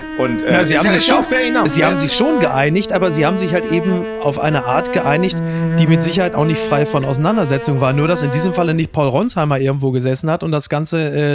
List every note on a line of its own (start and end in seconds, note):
0.00 0.81 D#4
0.81 1.24 E4
1.24 1.67 D#4
1.67 2.08 C#4
2.08 2.51 B3
2.51 4.43 A3
4.49 5.31 B3
5.31 6.15 E3
6.15 7.01 A3
7.04 7.90 A#3
7.90 8.75 B3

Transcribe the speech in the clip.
Und äh, Na, sie haben ja, sich schon, sie ne? haben sich schon geeinigt, aber sie haben sich halt eben auf eine Art geeinigt, die mit Sicherheit auch nicht frei von Auseinandersetzung war. Nur, dass in diesem Falle nicht Paul Ronsheimer irgendwo gesessen hat und das Ganze äh,